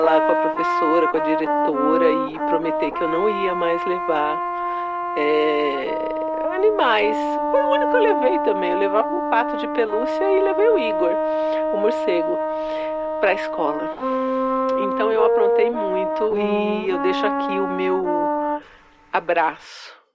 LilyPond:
\new Staff \with { instrumentName = "trombone" } { \time 4/4 \tempo 4 = 103 dis'4 f'4 dis'8 d'8 c'4 | d'8 dis'8 f'2.~ | f'2 dis'2 | d'1~ |
d'4 dis'2.~ | dis'1 | c'2 ais4 dis'4 | gis4 cis'2 d'4 | }